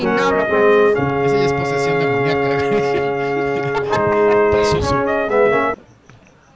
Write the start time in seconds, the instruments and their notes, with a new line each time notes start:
0.00 tuba F#3, trombone C#4, horn A#4, trumpet F#5
0.28 trumpet D#5
0.48 tuba G#3, trombone C4, horn G#4
0.92 tuba C#3, trombone C#4, trumpet F5
3.89 tuba G#3, trombone D#4, trumpet C5
4.80 trombone C#4, tuba C#4, trumpet C#5
5.06 trumpet D#5
5.28 tuba G#3, trombone B3, trumpet E5
5.50 tuba A#3, trombone C#4